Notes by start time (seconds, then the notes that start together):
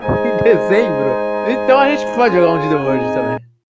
0.00 G#3 D#4 C5 G#5
2.25 C#4 F4 G#4
2.83 C4 D#4